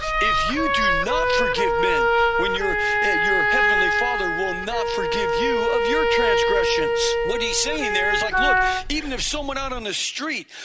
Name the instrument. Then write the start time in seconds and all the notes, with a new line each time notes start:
oboe
0.00 D#5
0.55 C#5
1.06 B4
1.56 A#4
2.59 G#4
4.71 A#4
7.79 G#4
8.31 F#4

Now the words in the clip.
if you do not forgive men, when your, uh, your heavenly Father will not forgive you of your transgressions. What he's saying there is like, look, even if someone out on the street,